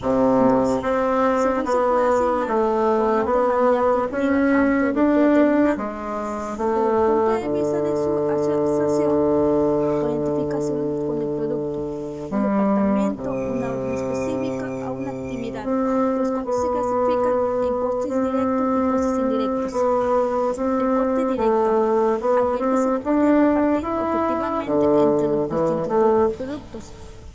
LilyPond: \new Staff \with { instrumentName = "bassoon" } { \time 4/4 \tempo 4 = 73 c4 c'4 b4 a4 | b4 cis'4 d'4 gis4 | a4 d2.~ | d2. g4 |
c2. c'4 | b2 c'2 | b4 c'4 a4 b8 c'8 | d'4 e'4 d4 e8 a8 | }